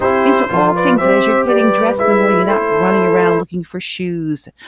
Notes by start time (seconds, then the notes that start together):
0.00 C4 E4 G4 C5
0.49 F3 F4 A4
0.74 B4 D5
0.97 C4 G4 C5 E5
1.47 G3 B4 D5
1.97 G#3 E4 E5
2.46 A3 A4 C5